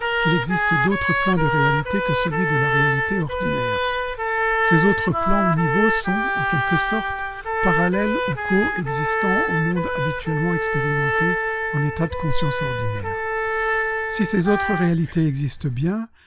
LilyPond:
\new Staff \with { instrumentName = "oboe" } { \time 4/4 \tempo 4 = 129 ais'4 gis'4 cis''4 ais'4 | b'4 a'2 b'4~ | b'4 a'2 e'4 | a'4 g'2. |
a'4 b'4 gis'4 a'4~ | a'4 b'4 a'2~ | a'2 b'2 | a'2. g'4 | }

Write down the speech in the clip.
qu'il existe d'autres plans de réalité que celui de la réalité ordinaire. Ces autres plans ou niveaux sont, en quelque sorte, parallèles ou coexistants au monde habituellement expérimenté en état de conscience ordinaire. Si ces autres réalités existent bien,